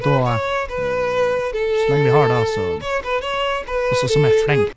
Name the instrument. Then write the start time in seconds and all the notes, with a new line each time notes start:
violin
0.00 B4
0.25 C#5
0.68 B4
1.52 A4
2.81 C#5
3.03 B4
3.21 C#5
3.67 B4
4.08 A4
4.48 G#4